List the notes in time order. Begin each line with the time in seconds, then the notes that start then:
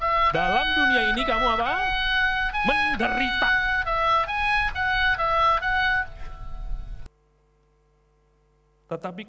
0.00 E5
0.33 F#5
1.18 E5
1.65 F#5
2.53 G#5
2.99 F#5
3.85 E5
4.27 G#5
4.74 F#5
5.17 E5
5.60 F#5